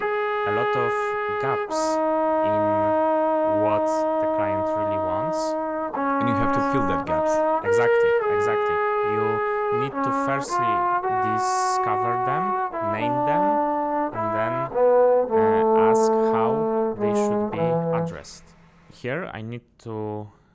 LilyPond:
\new Staff \with { instrumentName = "trombone" } { \time 4/4 \tempo 4 = 106 gis'2. dis'4~ | dis'1~ | dis'2~ dis'8 cis'4.~ | cis'8 dis'4 ais'4 gis'4.~ |
gis'4. cis'4 f'4 fis'8~ | fis'2~ fis'8 e'8 d'4~ | d'4 e'4 b4 a4~ | a2 gis4 e4 | }